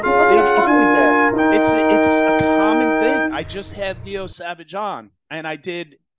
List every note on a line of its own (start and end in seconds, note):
0.00 0.65 C#4
0.00 1.32 F4
0.00 0.65 G#4
0.00 0.35 F5
0.36 0.66 F#5
0.65 1.30 D4
0.65 1.32 G#5
0.72 3.33 A#4
1.32 3.27 D#4
1.32 3.32 D#4
1.32 3.33 G5